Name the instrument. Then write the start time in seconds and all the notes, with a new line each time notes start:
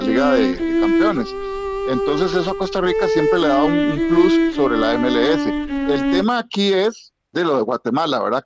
viola
0.00 C4
0.59 E4
1.13 G4
2.85 A4
3.40 D4
3.96 E4
4.54 D4
5.68 C#4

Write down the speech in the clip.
Liga de, Campeones. Entonces eso a Costa Rica siempre le da un, plus sobre la MLS. El tema aquí es de lo de Guatemala, ¿verdad?